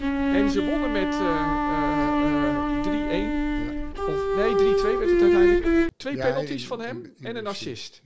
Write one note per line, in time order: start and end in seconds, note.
0.00 0.56 C#4
0.56 3.92 D4
3.96 5.04 G4
5.04 5.60 F4
5.64 5.89 E4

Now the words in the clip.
En ze wonnen met eh, eh, eh, 3-1. Ja. Of nee, 3-2 werd het uiteindelijk. Twee penalties in- van hem in- in en een assist.